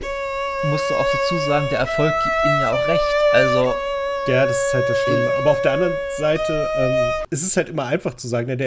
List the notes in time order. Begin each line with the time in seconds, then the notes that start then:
0.02 C#5
1.85 E5
2.72 D5
3.65 C#5
6.35 D#5